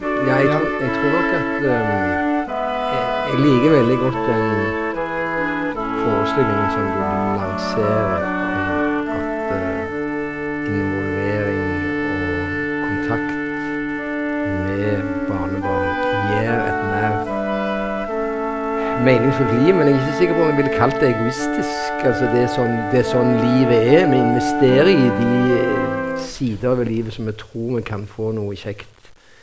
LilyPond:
<<
  \new Staff \with { instrumentName = "flute" } { \time 4/4 \tempo 4 = 73 d''4 e''4 fis''4 e''4 | d''4 cis''4 b'4 a'4~ | a'4 d''2 e''4 | fis''1~ |
fis''2. g''4 | fis''4 e''2.~ | e''2 fis''2 | e''4 fis''4 b'4 c''4 | }
  \new Staff \with { instrumentName = "oboe" } { \time 4/4 a'2. b'4~ | b'4 a'4 gis'4 e'4~ | e'4 d'8 e'8 fis'4 a'4~ | a'1~ |
a'2. b'4 | fis'4 b'4 a'2~ | a'1~ | a'2 g'2 | }
  \new Staff \with { instrumentName = "clarinet" } { \time 4/4 fis'4 e'4 d'4 b4 | e'2~ e'8 d'8 cis'4~ | cis'8 b8 a4 d'4. cis'8 | d'1~ |
d'1~ | d'2 cis'2~ | cis'2 d'2 | cis'4 d'2 c'4 | }
  \new Staff \with { instrumentName = "bassoon" } { \time 4/4 d'4 cis'4 d'4 gis4~ | gis4 a4 e4 a,4 | a8 g8 fis4. d8 a4 | d1~ |
d4 d'4 cis'4 b4 | a4 g4 a2~ | a2 d'2 | a4 d4 g4 e4 | }
>>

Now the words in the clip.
Ja, jeg, Ja. Tror, jeg tror nok at um, jeg, liker veldig godt den forestillingen som du lanserer om at uh, involvering og kontakt med barnebarn gir et mer meningsfullt liv. Men jeg er ikke sikker på om jeg ville kalt det egoistisk. Altså det, er sånn, det er sånn livet er. Vi investerer i de sider ved livet som vi tror vi kan få noe kjekt